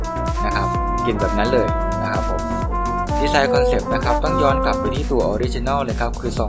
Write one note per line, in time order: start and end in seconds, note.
0.00 0.35 E4
0.35 1.12 F4
1.15 2.69 E4
2.71 3.07 F4
3.07 3.42 D4
3.42 3.80 B3
3.84 4.03 C4
4.05 4.22 D4
4.22 4.99 C4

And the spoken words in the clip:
นะครับกลิ่นแบบนั้นเลยนะครับผม design concept นะครับต้องย้อนกลับไปที่ตัว original เลยครับ คือ